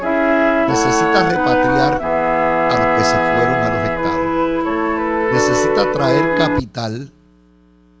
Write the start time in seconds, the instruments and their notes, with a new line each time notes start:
0.00 bassoon C#4, clarinet E4, oboe G#4, flute E5
0.67 bassoon A3, oboe C#5, flute F#5
1.31 bassoon B3, clarinet D#4, oboe B4
1.66 oboe F#4
1.98 bassoon E3, clarinet B3, oboe G#4, flute E5
3.96 clarinet E4, flute B4
4.64 bassoon A3, oboe A4, flute C#5
4.97 flute B4
5.28 bassoon D3, clarinet F#4
5.96 bassoon E3, clarinet E4, oboe G#4
6.30 clarinet D4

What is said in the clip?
Necesita repatriar a los que se fueron a los estados. Necesita traer capital,